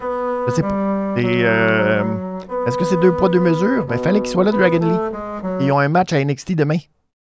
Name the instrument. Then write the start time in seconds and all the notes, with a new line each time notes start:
bassoon
0.00 B3
0.60 G3
1.21 F#3
2.48 B3
3.86 B2
4.50 B3
4.80 A3
5.12 G#3
5.42 F#3